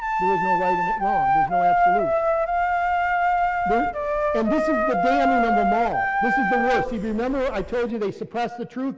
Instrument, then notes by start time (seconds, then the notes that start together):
flute
0.00 A5
0.99 G5
1.49 F5
1.98 E5
2.45 F5
3.93 D5
4.43 D#5
4.91 F5
5.91 G5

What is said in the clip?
There is no right and wrong. There's no absolutes. There, and this is the damning of them all. This is the worst. You remember, I told you they suppress the truth.